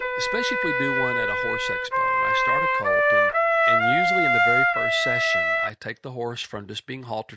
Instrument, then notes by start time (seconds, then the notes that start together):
trumpet
0.00 B4
1.91 C5
2.83 D5
3.33 E5
3.80 F5
4.74 E5